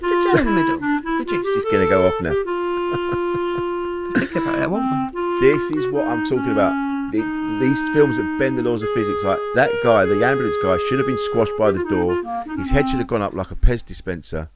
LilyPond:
\new Staff \with { instrumentName = "clarinet" } { \time 4/4 \tempo 4 = 147 f'4 e'4 d'8 e'8 f'8 g'8 | a'4. g'8 f'2~ | f'2~ f'8 e'4 c'8~ | c'8 f'4. fis'8 dis'4 cis'8~ |
cis'4. dis'2~ dis'8~ | dis'4. gis'2 ais'8~ | ais'8 gis'2.~ gis'8~ | gis'8 g'16 f'16 dis'8 f'8 ais8 dis'16 cis'16 c'4 | }